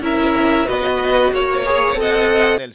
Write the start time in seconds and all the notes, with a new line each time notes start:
0.00 C#4 E4 A#4 E5
0.66 B3 F#4 B4 D#5
1.31 A#3 C#5
1.65 G#4
1.95 C4 A4 D#5
2.01 F#5